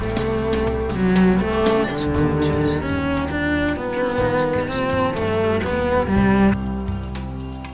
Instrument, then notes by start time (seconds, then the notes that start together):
cello
0.00 A3
0.94 F#3
1.40 A3
1.89 D3
2.81 C#4
3.30 D4
3.76 B3
4.67 C4
5.13 A3
5.63 B3
6.06 G3